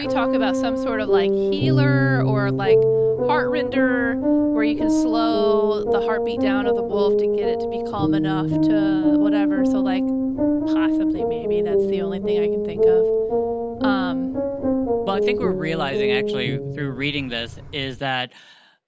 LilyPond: \new Staff \with { instrumentName = "tuba" } { \time 4/4 \tempo 4 = 113 c'2 g4 c4~ | c4 a4 b4 c'4 | d'4 dis'4 gis4 ais4 | c'8 ais8 gis4 ais4 dis4 |
dis'4 d'4 c'4. d'8 | dis'4 ais8 gis8 g4 gis4 | a4 ais4 c'4 cis'8 c'8 | ais8 gis8 fis4 gis4 cis4 | }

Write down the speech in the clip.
we talk about some sort of like healer or like heart render where you can slow the heartbeat down of the wolf to get it to be calm enough to whatever. So like possibly maybe that's the only thing I can think of. Um well, I think we're realizing actually through reading this is that